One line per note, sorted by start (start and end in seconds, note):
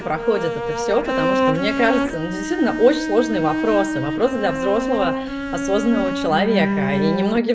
0.00 1.05 A#3
1.05 1.56 C4
1.56 2.08 C#4
2.09 4.20 D#4
4.22 5.27 C4
5.27 6.30 C#4
6.30 7.35 G3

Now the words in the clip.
проходят это все, потому что, мне кажется, ну, действительно очень сложные вопросы, вопросы для взрослого осознанного человека, и немногие